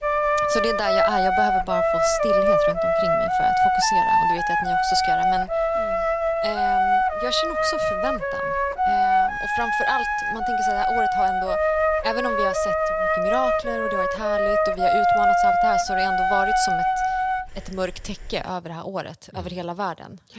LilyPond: \new Staff \with { instrumentName = "flute" } { \time 4/4 \tempo 4 = 110 d''4. e''8 fis''4 e''4 | d''4 e''4 fis''4 a''4 | gis''8 fis''4. e''2 | fis''4 dis''2 cis''4 |
fis''4 gis''2 fis''4~ | fis''4 dis''4 cis''4 dis''4~ | dis''4 cis''4 dis''4 f''4~ | f''4 fis''2. | }